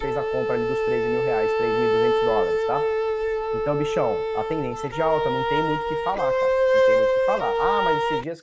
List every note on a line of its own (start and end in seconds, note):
0.00 4.90 A4
4.91 6.16 A#4
6.18 7.39 C5
7.39 8.23 A#4